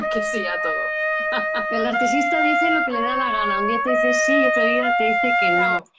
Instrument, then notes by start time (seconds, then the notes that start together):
trumpet
0.00 D#5
1.93 F5
2.91 C#5
3.86 D#5
4.82 F5